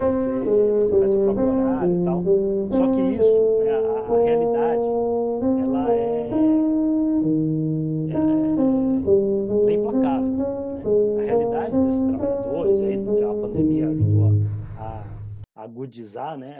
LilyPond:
\new Staff \with { instrumentName = "tuba" } { \time 4/4 \tempo 4 = 133 c'4 gis4 g4 c'4 | f4 g4 c'4 a4~ | a4 ais2. | c'4 ais4 dis'2 |
dis2 dis'4 c'4 | g4 gis4 c'4 cis'4 | gis4 ais4 c'4 cis'4 | g4 gis4 dis4 gis,4 | }